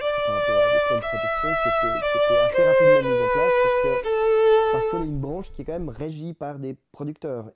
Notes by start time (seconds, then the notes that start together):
0.00 D5
1.02 E5
2.02 D5
2.53 C5
3.02 B4
4.03 A4